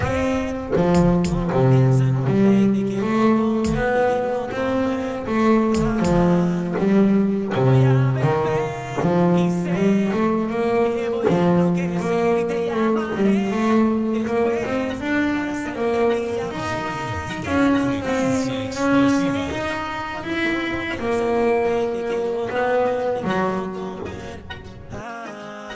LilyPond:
\new Staff \with { instrumentName = "double bass" } { \time 4/4 \tempo 4 = 80 c'4 f4 c4 g4 | a4 b4 c'4 a4 | f4 g4 c4 dis4 | f4 g8 a8 ais4 f4 |
ais4 a8 g8 a4 ais8 c'8 | d'4 ais4 dis'4~ dis'16 cis'8. | c'4 cis'4 dis'4 e'4 | ais2 b4 fis4 | }